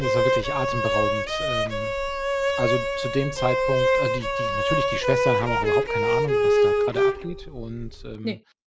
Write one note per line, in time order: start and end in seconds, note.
0.00 0.42 C5
0.43 1.26 C#5
1.26 1.68 D#5
1.69 3.36 C#5
3.36 4.20 C5
4.21 5.01 C#5
5.01 5.43 B4
5.46 5.64 A#4
5.64 5.85 G#4
5.86 6.27 A#4
6.27 6.90 G#4
6.94 7.15 G4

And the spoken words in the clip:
das war wirklich atemberaubend. Ähm, also zu dem Zeitpunkt, also die, die, natürlich, die Schwestern haben auch überhaupt keine Ahnung, was da gerade abgeht und ähm, nee.